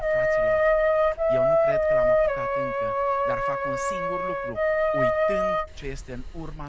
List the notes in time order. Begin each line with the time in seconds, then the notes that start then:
0.00 D#5
1.17 E5
1.71 D#5
2.27 C#5
4.53 D#5